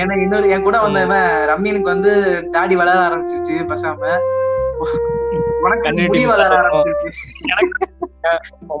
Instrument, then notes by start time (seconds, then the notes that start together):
horn
0.02 G4
0.78 A4
1.60 G4
2.40 F4
3.97 C5
4.73 A#4
5.92 C5
6.31 D5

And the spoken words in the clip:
ஏன்னா இன்னொரு என் கூட வந்தவன் ரம்யனுக்கு வந்து தாடி வளர ஆரம்பிச்சிருச்சு பேசாம. உனக்கு முடி வளர. ஆரம்பிச்சிருச்சு.